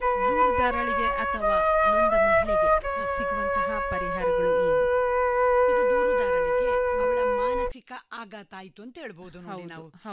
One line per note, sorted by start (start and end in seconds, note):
0.01 0.69 B4
0.69 1.39 C#5
1.40 2.09 D#5
2.09 2.44 E5
2.45 2.79 D#5
2.82 4.20 C#5
4.20 7.69 B4